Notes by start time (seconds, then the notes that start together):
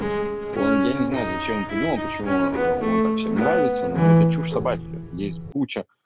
0.00 G#3
0.55 C#4
1.14 D#4
1.69 E4
1.96 D#4
2.25 C#4
2.56 B3
2.81 A3
3.39 B3
3.96 E3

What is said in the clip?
Он, я не знаю, зачем он придумал, почему, э, он так всем нравится, но это чушь собачья. Есть куча